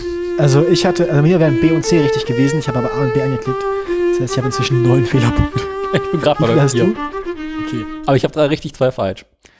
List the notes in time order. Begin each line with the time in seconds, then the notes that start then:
0.00 F4
1.44 E4
1.83 A4
2.26 A#4
2.63 A4
3.45 G4
3.86 F4
4.29 G4
4.41 G#4
4.51 G4
4.70 F4
5.11 D4
5.51 G4
6.34 G#4
6.73 F4
6.96 D4
7.12 G4
7.25 F4
7.36 D#4